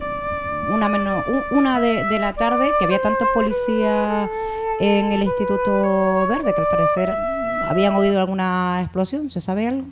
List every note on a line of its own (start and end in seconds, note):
0.00 1.73 D5
1.73 2.31 E5
2.36 2.90 D5
2.90 3.48 C5
3.48 4.06 B4
4.08 5.24 A4
5.24 5.83 B4
5.83 6.41 C#5
6.42 6.96 D5
6.96 8.13 E5